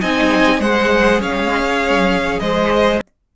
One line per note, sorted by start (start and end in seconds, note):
0.00 0.59 C4
0.00 0.59 D#4
0.00 0.60 D#5
0.00 0.61 G#5
0.59 1.19 G#3
0.59 2.99 G#4
0.59 1.20 C5
0.59 1.21 F#5
1.20 2.40 C#4
1.20 2.40 C#5
1.20 2.39 F5
2.39 3.00 G#3
2.39 3.01 C5
2.39 2.99 D#5